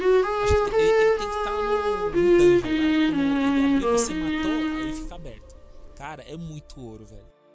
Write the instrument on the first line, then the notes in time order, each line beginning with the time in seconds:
viola
0.00 F#4
0.22 G#4
0.72 A4
1.17 G#4
2.13 F4
2.64 D#4
3.12 C#4
3.81 A#3
4.09 D#4